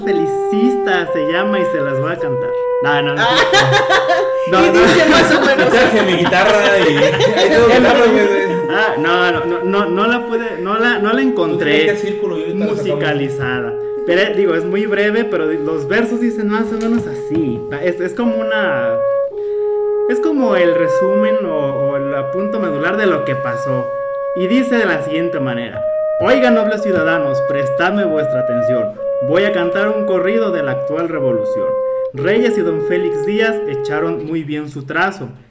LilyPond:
\new Staff \with { instrumentName = "horn" } { \time 4/4 \tempo 4 = 56 g'4 c''4 b'4 c''4~ | c''2 ais'2~ | ais'2 gis'2~ | gis'1~ |
gis'4 cis''4 gis'4 c''4 | cis''1 | dis''4 cis''4 dis''4 cis''4~ | cis''4 c''4 gis'2 | }